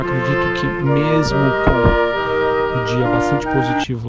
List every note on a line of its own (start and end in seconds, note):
0.00 0.87 F3
0.00 1.28 F4
0.00 0.84 A4
0.00 0.85 C5
0.84 1.28 A#3
0.84 3.84 A#4
0.84 1.29 D5
1.28 1.49 F#3
1.28 1.69 G4
1.28 1.73 D#5
1.52 1.72 G#3
1.69 2.15 A#3
1.69 2.12 F4
1.69 2.15 D5
2.12 3.01 D#3
2.12 2.97 G4
2.12 2.98 D#5
2.98 3.43 D4
2.98 3.44 F4
2.98 3.41 F5
3.43 3.84 D#4
3.43 3.65 D#4
3.43 3.84 G5
3.65 3.84 D4